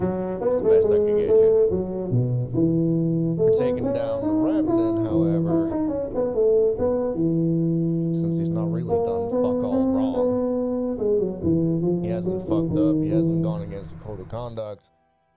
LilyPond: \new Staff \with { instrumentName = "tuba" } { \time 4/4 \tempo 4 = 142 fis4 b8 a8 gis4 a4 | fis4 b,4 e2 | a8 b8 cis'4 dis'4 e'4 | e4 e'8 dis'8 cis'8 b8 a4 |
b4 e2.~ | e4 ais4 b4 c'4 | b2 gis8 fis8 e4 | f4 fis8 e8 dis4 e4 | }